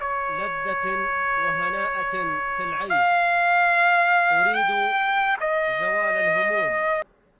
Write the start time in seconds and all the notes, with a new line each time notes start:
0.00 C#5
2.89 F5
4.53 G5
5.40 D#5